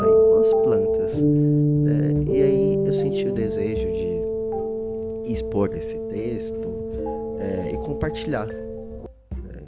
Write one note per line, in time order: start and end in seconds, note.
0.00 1.13 A3
1.14 2.27 D3
2.29 3.39 G3
3.39 9.05 A3